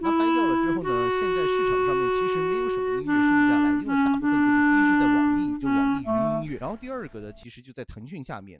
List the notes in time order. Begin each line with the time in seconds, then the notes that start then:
0.00 E4
0.81 F#4
3.03 D4
3.83 C#4
4.19 D4
5.59 C#4
6.03 A3